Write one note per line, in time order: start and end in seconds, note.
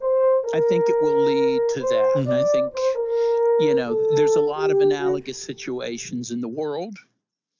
0.00 0.43 C5
0.43 1.79 A#4
1.79 2.25 C5
2.26 2.71 D5
2.74 2.95 C5
2.95 3.86 A#4
3.87 4.55 A4
4.56 4.99 G4
4.99 5.21 F#4